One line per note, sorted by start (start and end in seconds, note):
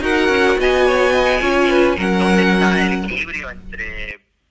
0.00 0.28 D#4
0.00 1.40 F#4
0.00 0.59 A#4
0.00 0.60 F#5
0.28 0.56 C#4
0.58 1.41 B3
0.58 0.86 D#5
0.58 1.99 G#5
0.86 1.12 C#5
1.12 1.40 D#5
1.40 1.97 C#4
1.40 1.96 F4
1.40 1.68 C#5
1.68 1.96 B4
1.96 3.10 F#3
1.96 3.09 C#4
1.96 3.08 A#4
1.96 3.11 F#5